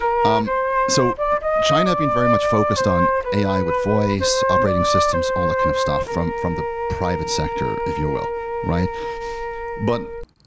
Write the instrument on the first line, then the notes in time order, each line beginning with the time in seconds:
flute
0.00 A#4
0.46 C5
1.17 D5
1.41 D#5
1.85 D5
2.76 C5
3.23 B4
4.19 C5
4.66 D5
5.12 C5
6.06 A#4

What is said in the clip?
Um, so China have been very much focused on AI with voice, operating systems, all that kind of stuff from from the private sector, if you will right? But